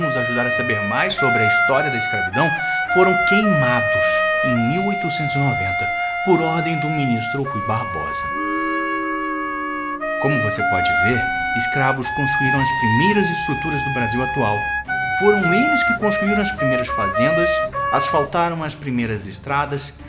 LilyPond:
\new Staff \with { instrumentName = "trumpet" } { \time 4/4 \tempo 4 = 105 dis''2 f''4 fis''4 | gis''8 fis''8 f''4 dis''2 | f''1~ | f''4 cis''2.~ |
cis''4. dis''4 f''4 fis''8~ | fis''4 gis''4 ais''4 gis''4~ | gis''2 fis''4 f''4 | dis''8 f''16 fis''16 dis''8 cis''8 dis''4 cis''4 | }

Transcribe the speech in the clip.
nos ajudar a saber mais sobre a história da escravidão foram queimados em 1890 por ordem do ministro Rui Barbosa. Como você pode ver, escravos construíram as primeiras estruturas do Brasil atual. Foram eles que construíram as primeiras fazendas, asfaltaram as primeiras estradas,